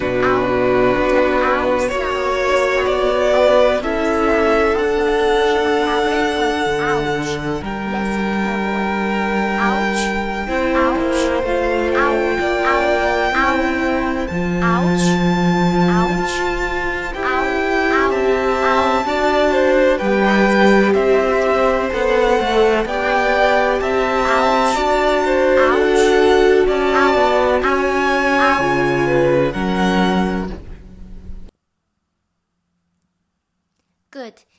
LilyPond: <<
  \new Staff \with { instrumentName = "violin" } { \time 4/4 \tempo 4 = 63 b'2 cis''4 d''4 | e''4 fis''2. | g''1 | f''8 g''2~ g''8 a''4~ |
a''2 g''4 a''4~ | a''4 g''4 e''4 fis''4 | g''4 a''2 fis''4 | a''4 gis''2 fis''4 | }
  \new Staff \with { instrumentName = "violin" } { \time 4/4 fis'2 cis''4. b'8 | a'1 | ais'2. c''4~ | c''4 d''4 c''2~ |
c''2. e''4 | d''8 c''8 b'4 c''2 | d''4 e''4 d''8 c''8 a'4 | d''4 cis''4. b'8 ais'4 | }
  \new Staff \with { instrumentName = "viola" } { \time 4/4 d'2 fis'2 | e'4 d'2.~ | d'2. e'4 | f'2 e'4 f'4~ |
f'2 g'2 | fis'4 g'2 a'4 | g'2 fis'2~ | fis'2 f'4 cis'4 | }
  \new Staff \with { instrumentName = "cello" } { \time 4/4 b,4 b4 ais4 b4 | cis'4 d'2 d4 | g2. c'8 ais8 | a4 ais4 c'4 f4~ |
f4 f'4 e'4 c'4 | d'4 g4 c'4 b8 a8 | b4 c'4 d'2 | cis'8 b8 cis'4 cis4 fis4 | }
>>